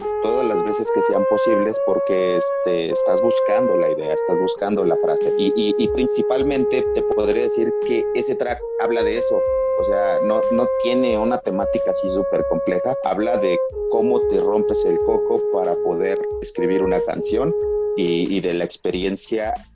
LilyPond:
\new Staff \with { instrumentName = "horn" } { \time 4/4 \tempo 4 = 105 gis'4. ais'8 c''4 cis''4~ | cis''4 c''2 ais'4 | gis'1~ | gis'2. ais'4 |
c''1 | cis''2. c''4 | gis'1~ | gis'4 ais'4 gis'2 | }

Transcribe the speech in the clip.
todas las veces que sean posibles porque este, estás buscando la idea, estás buscando la frase. Y, y principalmente te podría decir que ese track habla de eso, o sea, no, no tiene una temática así súper compleja. Habla de cómo te rompes el coco para poder escribir una canción y, de la experiencia